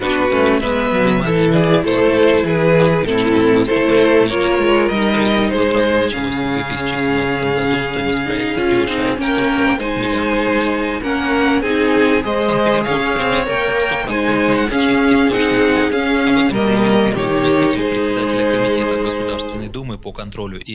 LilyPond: <<
  \new Staff \with { instrumentName = "violin" } { \time 4/4 \tempo 4 = 98 b'4 e''4. d''8 c''4 | b'4 a'4 c''4 cis''4 | dis''4 c''4 f''2~ | f''2. g''4 |
gis''2 fis''4 gis''4 | dis''4 f''4 g''4 gis''8. fis''16 | f''4 fis''4 f''4 dis''4 | cis''4 c''2. | }
  \new Staff \with { instrumentName = "violin" } { \time 4/4 fis'4 b'4 a'8 gis'8 a'4 | gis'4 e'4 a'4 ais'4~ | ais'4 gis'2.~ | gis'2. ais'4 |
c''2 ais'4 gis'4 | c''4 cis''2 c''4 | gis'2. ais'4 | g'4 gis'2. | }
  \new Staff \with { instrumentName = "viola" } { \time 4/4 d'8 cis'8 b4 e'2~ | e'4 c'4 e'4 f'4 | dis'2 cis'2~ | cis'4. dis'8 f'8 dis'8 cis'4 |
dis'2 cis'4 dis'4 | gis'2 ais'4 dis'4 | cis'4 dis'4 cis'4 ais4 | dis'1 | }
  \new Staff \with { instrumentName = "cello" } { \time 4/4 b8 a8 gis8 fis8 e4 a4 | e4 a,4 a4 ais8 gis8 | g4 gis4 cis2~ | cis2 cis'8 c'8 ais4 |
gis2 ais4 c'4 | gis4 cis'8 c'8 ais4 gis4 | cis'4 c'4 cis'4 g4 | dis4 gis2. | }
>>